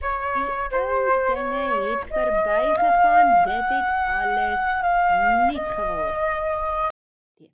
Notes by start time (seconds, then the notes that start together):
0.01 C#5
0.71 C5
1.34 C#5
2.10 D#5
2.77 F5
3.45 F#5
4.82 F5
5.54 D#5